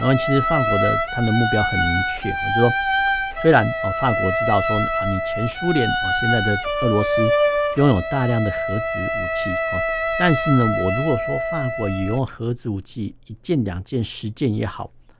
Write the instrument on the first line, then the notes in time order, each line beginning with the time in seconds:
violin
0.00 E5
1.07 F#5
2.21 G5
3.35 E5
5.54 F#5
6.64 D5
7.77 E5